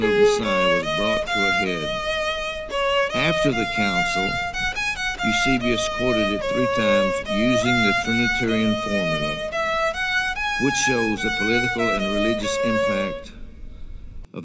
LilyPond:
\new Staff \with { instrumentName = "violin" } { \time 4/4 \tempo 4 = 145 gis'4 cis''4 dis''4 f''4 | dis''2~ dis''8 cis''4 dis''8~ | dis''8 f''2~ f''8 fis''8 gis''8 | fis''8 f''4 dis''2 cis''8~ |
cis''4. dis''4 f''4 fis''8~ | fis''8 dis''2~ dis''8 e''4 | fis''4 gis''2 fis''4~ | fis''8 e''8 dis''4 cis''2 | }